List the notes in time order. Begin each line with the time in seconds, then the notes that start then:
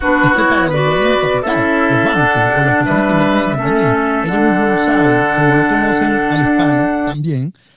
0.00 B3 D4 F#4 B4
0.34 E4 C#5
0.69 F#4 B4 D5
1.41 C#4 E4 A4 E5
2.13 D4 F#5
2.84 G3 B4 E5
3.57 A3 C#4 A4
4.27 D3 D4 F#5
6.42 D4